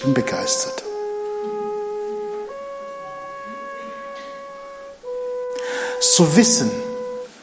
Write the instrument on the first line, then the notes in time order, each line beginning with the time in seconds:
horn
0.00 C5
0.82 G#4
2.47 C#5
5.03 B4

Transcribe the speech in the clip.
bin begeistert. Zu wissen,